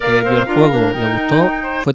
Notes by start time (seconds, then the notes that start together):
0.00 A#3 A#4 D5 F5
0.24 C4 C5
0.46 D4 F4 A#4
0.71 A#3 D4
0.92 D#4 G5
1.62 C5